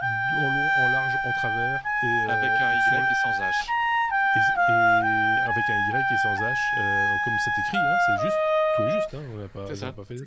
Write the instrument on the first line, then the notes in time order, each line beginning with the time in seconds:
clarinet
0.00 G5
1.83 G#5
2.27 G5
3.39 G#5
3.67 A#5
4.10 G5
4.56 F5
5.01 G5
5.47 G#5
5.92 G5
6.37 G#5
7.73 F5
8.17 D#5